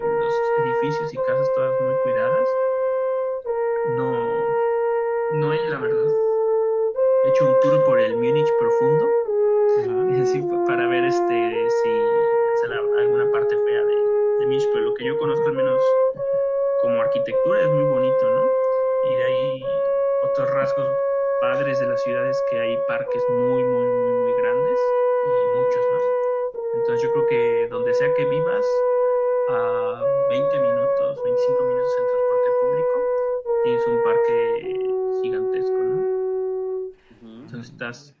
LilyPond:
\new Staff \with { instrumentName = "horn" } { \time 4/4 \tempo 4 = 52 ais'4 c''2 ais'4~ | ais'4 a'4 c''4 ais'4 | gis'8 fis'8 f'4 ais'4 gis'4~ | gis'4 ais'8 c''8 cis''4 c''4~ |
c''4 cis''2. | b'2. ais'4 | b'2 cis''4 b'4~ | b'4 ais'4 fis'2 | }